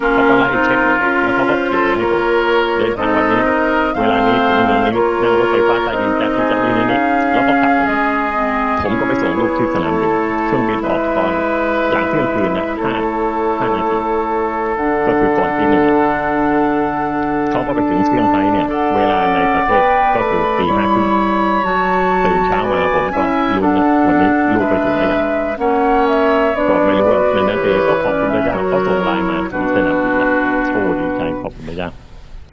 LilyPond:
<<
  \new Staff \with { instrumentName = "flute" } { \time 4/4 \tempo 4 = 61 ais'4. c''8 cis''4 dis''4 | f''4 cis''4 dis''4 f''4 | dis''4 cis''2 e''4~ | e''4 cis''2 fis''4~ |
fis''2 a''4 fis''4 | g''8 b''4. a''4 gis''4 | fis''4 e''4 fis''8 e''8 d''4 | cis''8 d''16 e''16 cis''4 b'2 | }
  \new Staff \with { instrumentName = "oboe" } { \time 4/4 f'4.~ f'16 a'16 ais'4 a'8 ais'8 | c''4 ais'4. gis'4.~ | gis'2 a'4 b'4~ | b'4 a'2.~ |
a'2. d''4~ | d''4 cis''2 d''8 e''8 | a'4 b'4 cis''4. b'8~ | b'4 ais'4 fis'2 | }
  \new Staff \with { instrumentName = "clarinet" } { \time 4/4 cis'8 dis'8 f'2 dis'4 | c'4 f'4 dis'4. cis'8~ | cis'8 c'8 e'2.~ | e'2. d'4~ |
d'2. a'4 | b'4 e'4 fis'4. e'8 | d'2 cis'4 d'8 fis'8 | g'8 cis'8 fis'8 e'8 d'2 | }
  \new Staff \with { instrumentName = "bassoon" } { \time 4/4 ais8 c'8 cis'4 ais4 c'4 | a4 ais4 c'4 cis'4 | gis4 cis'8 b8 a4 gis4~ | gis4 a2 d4~ |
d2 d'4. cis'8 | b8 a8 g4 fis4 b8 cis'8 | d'4 gis4 ais4 b4 | e4 fis4 b,2 | }
>>